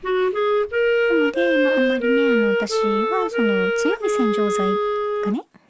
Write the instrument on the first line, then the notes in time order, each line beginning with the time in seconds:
clarinet
0.03 F#4
0.32 G#4
0.70 A#4
1.34 C5
2.00 A#4
2.69 A4
3.31 A#4
4.00 G#4